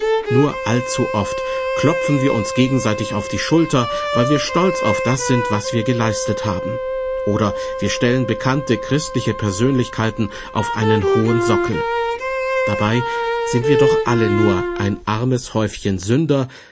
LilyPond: \new Staff \with { instrumentName = "violin" } { \time 4/4 \tempo 4 = 128 a'8 gis'8 c''2.~ | c''1 | d''4. c''4. b'4 | c''1~ |
c''1~ | c''2~ c''8 ais'8 a'8 g'8 | f'4 ais'4 c''4. ais'8~ | ais'4 a'4 f'2 | }